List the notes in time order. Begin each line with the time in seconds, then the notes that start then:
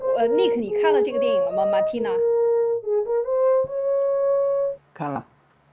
0.00 C5
0.18 A#4
0.67 G#4
1.09 C#5
1.50 D#5
1.96 A#4
2.83 G#4
3.05 A#4
3.24 C5
3.66 C#5